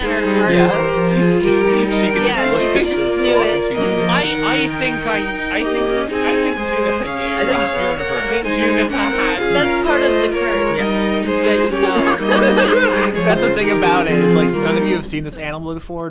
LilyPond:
<<
  \new Staff \with { instrumentName = "violin" } { \time 4/4 \tempo 4 = 128 c''2. ais'4 | dis''8 g''8 f''8 dis''8 d''2 | dis''4 fis''4 g''2 | dis''4 gis''2 f''4~ |
f''4 fis''4 gis''4 fis''4 | f''4 dis''4 cis''4 dis''4 | c''4 cis''4 dis''4 c''4 | cis''8 c''8 ais'4 gis'4 ais'4 | }
  \new Staff \with { instrumentName = "violin" } { \time 4/4 gis'4. ais'4 gis'8 g'4 | ais'4 c''4 ais'2~ | ais'1 | g'4 gis'4 c''4 cis''4~ |
cis''2 c''4 ais'4 | gis'8 ais'8 c''4 ais'2 | gis'4 g'8 f'8 dis'2 | gis'8 f'8 g'4 f'4. dis'8 | }
  \new Staff \with { instrumentName = "viola" } { \time 4/4 dis'4 f'8 g'4 f'4 dis'8~ | dis'8 d'8 c'8 f'2~ f'8 | ais4 dis'2. | ais4 dis'4 gis'2~ |
gis'4 ais'4 dis'4 cis'8 dis'8 | f'2. dis'4~ | dis'4 cis'4 ais4 gis4~ | gis4 dis'8 cis'8 c'4 ais4 | }
  \new Staff \with { instrumentName = "cello" } { \time 4/4 gis8 g8 f8 e8 f4 g4~ | g4 a4 ais2 | fis8 f8 dis2 dis'4~ | dis'8 cis'8 c'4 gis4 cis'4~ |
cis'8 b8 ais4 gis4 ais8 c'8 | cis'4 a4 ais8 gis8 g4 | gis4 ais4 g4 gis8 g8 | f8 cis8 dis4 f4 g4 | }
>>